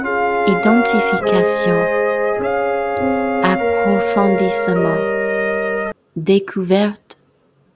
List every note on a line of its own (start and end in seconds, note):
0.00 1.18 C#4
0.00 0.61 F4
0.00 0.62 G#4
0.00 1.22 F5
0.62 1.22 F#4
0.62 1.19 A#4
1.19 2.37 G#3
1.19 3.57 G#4
1.19 2.37 C5
1.19 2.39 D#5
2.38 2.97 C#4
2.38 5.92 C#5
2.38 4.75 F5
3.00 3.58 C4
3.58 4.16 A#3
3.58 5.92 A#4
4.16 4.73 G#3
4.73 5.91 G3
4.73 5.92 D#5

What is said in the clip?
identification, approfondissement, découverte,